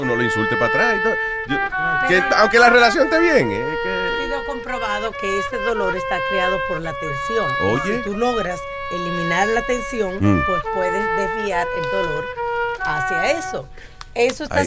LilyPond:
\new Staff \with { instrumentName = "oboe" } { \time 4/4 \tempo 4 = 141 a'2.~ a'8 g'8 | fis'4 g'4 f'8 g'8 a'4 | ais'2. c''4 | cis''4 c''8 ais'8 c''2 |
cis''2. dis''4 | cis''1 | d''4 a'2 b'4~ | b'4 ais'4 fis'2 | }